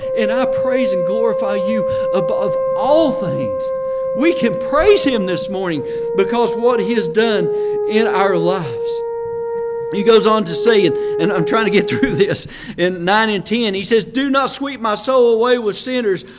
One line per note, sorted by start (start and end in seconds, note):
0.00 5.71 C5
5.75 7.17 A#4
7.17 8.60 G#4
8.61 10.46 A#4
10.46 12.37 G#4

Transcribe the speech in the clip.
And I praise and glorify you above all things. We can praise him this morning because what he has done in our lives. He goes on to say, and, and, I'm trying to get through this, in 9 and 10, he says, Do not sweep my soul away with sinners,